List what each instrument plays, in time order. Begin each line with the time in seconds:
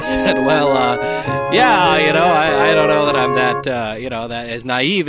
0.00 trombone D#4, horn G#4, trumpet G#5
0.06 tuba C4
0.62 tuba C#4, trombone C#4, trumpet F5
0.92 trombone D#4, trumpet F#5
1.22 tuba C#3, trombone F4, horn C#5, trumpet G#5
1.53 tuba D#3, trombone F#4
1.82 tuba F3, trombone G#4
2.13 tuba F#3
2.43 tuba G#3, trombone F#4, horn C5, trumpet D#5
2.59 trombone F4
2.75 trombone F#4
3.04 tuba C#3, trombone F4, horn G#4, trumpet C#5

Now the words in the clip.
said, "Well, uh, yeah, you know, I, I don't know that I'm that, uh, you know, that as naive